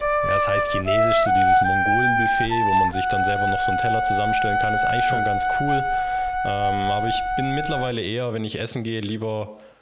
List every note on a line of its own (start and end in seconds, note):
0.00 0.83 D5
0.84 1.25 E5
1.25 1.63 F#5
1.63 2.47 G5
2.49 2.91 A5
2.91 7.91 F#5